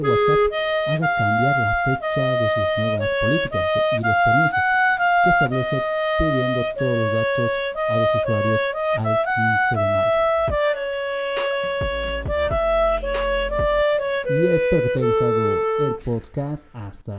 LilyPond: \new Staff \with { instrumentName = "clarinet" } { \time 4/4 \tempo 4 = 120 gis'4 dis''4 f''2 | dis''2 cis''4 dis''4 | f''4 fis''4 f''4 dis''4~ | dis''4. cis''2 dis''8~ |
dis''8 cis''4 dis''8 e''8 fis''4 e''8~ | e''4 d''8 cis''2~ cis''8~ | cis''8 d''8 e''4 cis''4 d''4 | cis''8 b'4. a'2 | }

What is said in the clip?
WhatsApp haga cambiar la fecha de sus nuevas políticas y los permisos que establece pidiendo todos los datos a los usuarios al 15 de mayo. Y espero que te haya gustado el podcast. Hasta